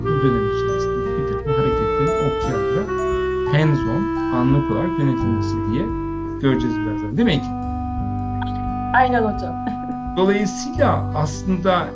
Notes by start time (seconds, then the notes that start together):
0.03 G4
1.44 A4
2.51 G4
2.85 F#4
3.58 E4
6.43 D#4
7.12 B3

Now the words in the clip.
bu dönem içerisinde bir takım hareketlerin OKR'da hands-on, anlık olarak yönetilmesi diye göreceğiz birazdan. Değil mi Ekin? Aynen hocam. Dolayısıyla aslında